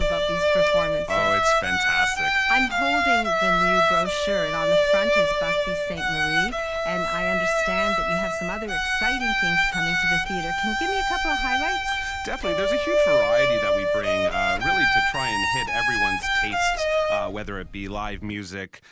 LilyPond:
\new Staff \with { instrumentName = "violin" } { \time 4/4 \tempo 4 = 111 d''2 e''4 fis''4 | g''4 f''4 e''4. d''8~ | d''2. fis''4 | e''1 |
fis''4 g''4 fis''4 g''4~ | g''2. d''4~ | d''2 dis''8 f''8 g''4 | ais''4 gis''4 g''8 f''8 dis''4 | }